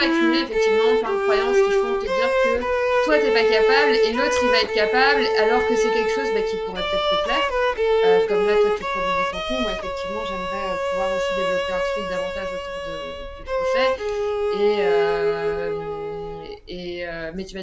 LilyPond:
\new Staff \with { instrumentName = "violin" } { \time 4/4 \tempo 4 = 116 e'4 a'4 g'2 | c''4 b'4 a'2 | b'4 a'2.~ | a'4 d''4 cis''8 b'8 a'4 |
gis'4 cis''4 dis''4 cis''4~ | cis''1~ | cis''2 c''4 gis'4~ | gis'1 | }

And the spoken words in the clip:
accumuler effectivement plein de croyances qui font te dire que toi, t'es pas capable et l'autre, il va être capable, alors que c'est quelque chose bah, qui pourrait peut-être te plaire. Euh, comme là, toi, tu produis du contenu. Moi, effectivement, j'aimerais euh, pouvoir aussi développer un truc davantage autour du crochet. Et, euh, mais tu vas